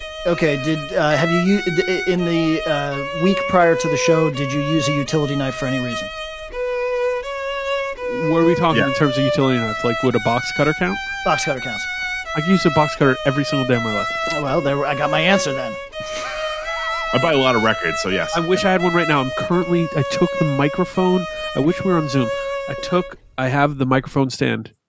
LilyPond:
\new Staff \with { instrumentName = "violin" } { \time 4/4 \tempo 4 = 83 dis''4. e''8 fis''4 dis''4 | cis''4 b'4 cis''4 dis''4~ | dis''4 b'4 cis''4 b'4 | cis''8 d''8 e''4 fis''4 g''4 |
fis''4 e''4 dis''4 e''4 | cis''2 dis''4 e''4 | fis''8 e''8 dis''4 e''8 dis''8 cis''4~ | cis''4 dis''4 cis''2 | }